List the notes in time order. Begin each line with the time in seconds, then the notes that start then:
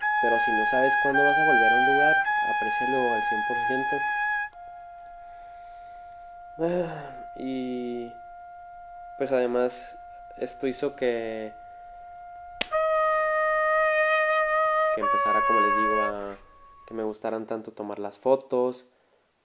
0.00 G#5
1.13 G5
2.24 G#5
4.50 F5
12.70 D#5
15.01 C#5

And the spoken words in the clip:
pero si no sabes cuándo vas a volver a un lugar, aprécialo al 100%. Ah, y pues además esto hizo que que empezara, como les digo, a que me gustaran tanto tomar las fotos,